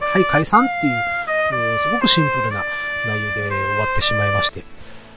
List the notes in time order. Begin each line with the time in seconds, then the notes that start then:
0.00 D5
0.53 F5
1.26 D#5
1.51 D5
2.01 C5
2.50 D5
3.50 C5
4.00 D5